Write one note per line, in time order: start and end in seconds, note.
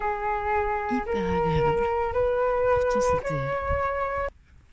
0.00 1.05 G#4
1.06 2.13 A#4
2.13 3.20 B4
3.22 4.29 C#5